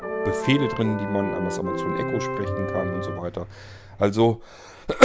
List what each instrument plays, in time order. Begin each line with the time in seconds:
0.00 tuba F#3, horn A4, trumpet D5
0.06 trombone A3
0.42 trumpet C5
0.80 tuba G3, trombone D4, horn G4, trumpet B4
1.22 tuba F3
1.61 tuba E3, trombone C4, trumpet C5
2.01 tuba C3
2.44 tuba G2, trumpet D5